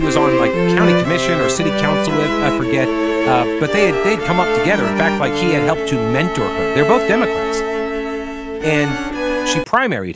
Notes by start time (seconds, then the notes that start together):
0.00 C4 E4 G4 C5
0.52 F3 F4 A4
0.77 B4 D5
1.03 C3 G4 C5 E5
1.57 G3 B4 D5
2.08 G#3 E4 E5
2.61 A3 A4 C#5
3.63 A#3 D4 G4 D5
3.92 E5
4.17 A3 A4 F5
4.70 G3 A#4 G5
4.81 E5
4.95 G5
5.20 D3 A4 F5
5.73 A3 C#4 E5
8.60 D4 F#5
8.87 C#4
9.13 B3 B4 G#5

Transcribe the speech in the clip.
was on like county commission or city council with. I forget, uh, but they had they'd come up together. In fact, like he had helped to mentor her. They're both Democrats, and she primaried